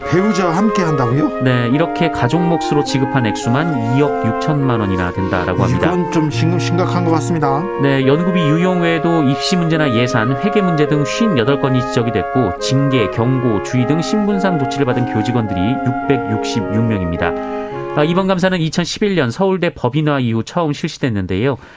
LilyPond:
<<
  \new Staff \with { instrumentName = "flute" } { \time 4/4 \tempo 4 = 105 f''4 dis''2 f''4 | g''4 gis''4 f''2 | cis''4 c''2 ais'4~ | ais'4 cis''4 dis''4 f''4~ |
f''4 dis''4 f''4 dis''4 | gis''4 f''4 dis''4 cis''4 | dis''4 f''4 fis''4 f''4~ | f''4 dis''2 cis''4 | }
  \new Staff \with { instrumentName = "flute" } { \time 4/4 cis''4 c''8 cis''8 dis''4 ais'4~ | ais'4 gis'4. ais'8 c''4 | ais'2 a'4 f'4~ | f'4 ais'4 c''4 cis''4~ |
cis''4 dis''4 cis''4 c''4 | dis''4 cis''4 c''4 gis'4~ | gis'1 | ais'2 gis'2 | }
  \new Staff \with { instrumentName = "clarinet" } { \time 4/4 gis'1 | g'8 f'8 dis'4 cis'4 c'4 | f'4 fis'4 f'8 dis'8 cis'4~ | cis'4 f'4 gis'2~ |
gis'1~ | gis'2~ gis'8 fis'8 f'4 | c'4 cis'4 dis'4 cis'4~ | cis'2 c'4 f'4 | }
  \new Staff \with { instrumentName = "tuba" } { \time 4/4 cis'4 gis8 ais8 c'4 d'4 | dis'4 c'4 cis'4 a4 | ais4 dis4 f4 ais,4~ | ais,4 ais4 gis4 cis'4~ |
cis'4 c'4 cis'4 gis4 | c'4 cis'4 gis4 cis4 | gis4 ais4 c'4 cis'8 c'8 | ais8 gis8 fis4 gis4 cis4 | }
>>